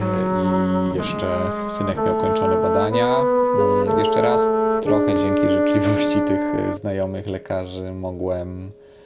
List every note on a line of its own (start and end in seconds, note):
0.00 0.95 F#3
0.97 1.94 G#3
1.95 2.89 A3
2.89 3.85 B3
3.85 4.82 A3
4.84 6.77 D4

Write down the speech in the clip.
I jeszcze synek miał kończone badania. Mm, jeszcze raz, trochę dzięki życzliwości tych e, znajomych lekarzy, mogłem